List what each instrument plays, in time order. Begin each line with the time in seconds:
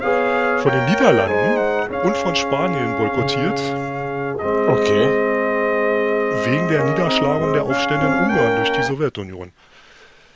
0.00 tuba B3, trombone G#4, horn C#5, trumpet F5
0.65 tuba A#3, trombone A#4, trumpet G5
1.25 tuba G#3, trombone D#4, horn C5, trumpet G#5
1.56 trumpet F#5
1.87 trombone C#4, tuba C#4, horn G#4, trumpet F5
3.15 tuba C#3
4.38 tuba G#3, trombone C4, trumpet D#5
6.74 tuba A#3, trombone C#4
7.05 tuba C4, trombone D#4
7.39 tuba G#3, trombone C4
7.63 trombone C#4, tuba C#4, trumpet F5
8.00 tuba C4
8.28 tuba A#3, horn A#4, trumpet G5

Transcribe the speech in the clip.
von den Niederlanden und von Spanien boykottiert. Okay. Wegen der Niederschlagung der Aufstände in Ungarn durch die Sowjetunion.